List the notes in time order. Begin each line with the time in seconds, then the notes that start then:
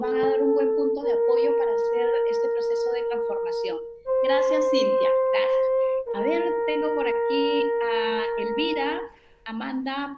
0.00 A4
1.02 A#4
4.05 C5
6.06 A#4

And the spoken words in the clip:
van a dar un buen punto de apoyo para hacer este proceso de transformación. Gracias, Cintia. Gracias. A ver, tengo por aquí a Elvira, Amanda